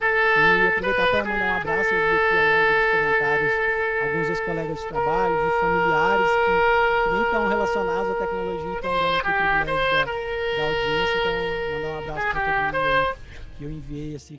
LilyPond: \new Staff \with { instrumentName = "oboe" } { \time 4/4 \tempo 4 = 146 a'2 b'4 gis'4 | a'1~ | a'1 | ais'1~ |
ais'1~ | ais'4. c''4 g'4 c''8~ | c''8 ais'2.~ ais'8~ | ais'4. gis'8 g'4 c''4 | }